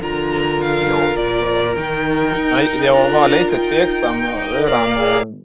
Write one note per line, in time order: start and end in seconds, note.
0.00 1.17 D3
0.00 1.76 F4
0.00 4.38 A#4
0.00 0.61 A#5
0.61 1.16 F5
1.16 1.75 A#2
1.16 1.74 D5
1.75 2.34 D#3
1.75 2.92 D#4
1.75 2.92 G5
2.35 2.92 D#4
2.92 3.49 D4
2.92 4.10 F4
2.92 3.49 A#5
3.49 4.66 D#4
3.49 4.66 G5
4.11 4.53 D#4
4.41 4.66 D#5
4.53 4.95 A#4
4.66 5.23 A#3
4.66 5.23 D5
4.66 5.23 F5
4.95 5.23 G#4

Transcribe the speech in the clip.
deras material på bara. Nej, jag var lite tveksam redan, eh,